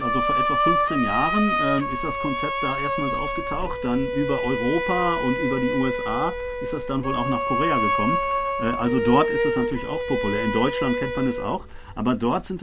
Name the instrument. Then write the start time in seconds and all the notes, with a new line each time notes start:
viola
0.00 D5
0.88 D#5
1.80 C#5
3.64 B4
7.03 C#5
8.85 A#4
9.74 B4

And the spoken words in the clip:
also vor etwa 15 Jahren ähm, ist das Konzept da erstmals aufgetaucht, dann über Europa und über die USA ist das dann wohl auch nach Korea gekommen. Äh, also dort ist es natürlich auch populär. In Deutschland kennt man es auch, aber dort sind